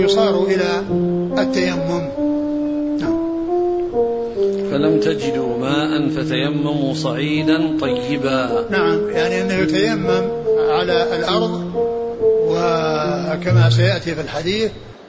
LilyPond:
\new Staff \with { instrumentName = "tuba" } { \time 4/4 \tempo 4 = 138 g2 f4 c'4 | cis'4 d'2 e'4 | f'4 ais4 g4 gis4 | ais4 dis2.~ |
dis4 dis'4 b4 c'8 ais8 | gis4 ais4 dis4 ais4 | a4 ais4 f4 ais4 | a4 ais4 f4 ais,4 | }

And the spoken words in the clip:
يصار إلى التيمم. نعم. فلم تجدوا ماء فتيمموا صعيدا طيبا. نعم يعني أنه يتيمم على الأرض وكما سيأتي في الحديث